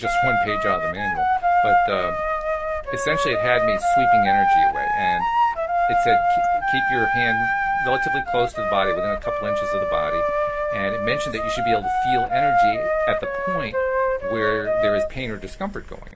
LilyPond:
\new Staff \with { instrumentName = "flute" } { \time 4/4 \tempo 4 = 127 f''4 dis''4 gis''8 fis''8 f''4 | dis''2 cis''4 dis''4 | f''4 g''4 gis''4 ais''8. e''16 | f''2 g''2~ |
g''4. f''8 dis''8 d''8 dis''8 d''8~ | d''1 | dis''8 f''8 fis''4 f''4 dis''4 | cis''4 c''4 cis''4 dis''4 | }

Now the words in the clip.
just one page out of the manual. But uh, essentially, it had me sweeping energy away, and it said keep your hand relatively close to the body, within a couple inches of the body, and it mentioned that you should be able to feel energy at the point where there is pain or discomfort going